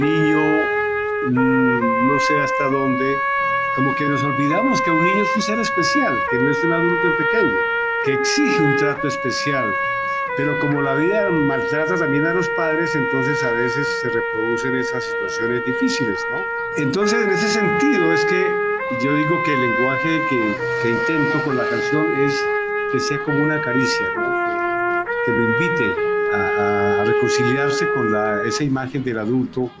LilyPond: \new Staff \with { instrumentName = "trumpet" } { \time 4/4 \tempo 4 = 67 gis'4. ais'8 c''4 cis''4~ | cis''4 c''4 cis''4 ais'4~ | ais'4 gis'4 cis''4. b'8 | ais'1~ |
ais'2. gis'4~ | gis'4 c''2 ais'4 | gis'2 ais'4 f'4 | ais'4 gis'2. | }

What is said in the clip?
niño mmm, no sé hasta dónde, como que nos olvidamos que un niño es un ser especial, que no es un adulto en pequeño, que exige un trato especial, pero como la vida maltrata también a los padres, entonces a veces se reproducen esas situaciones difíciles, ¿no? Entonces, en ese sentido es que yo digo que el lenguaje que, que intento con la canción es que sea como una caricia, ¿no? Que, que lo invite a, a, reconciliarse con la, esa imagen del adulto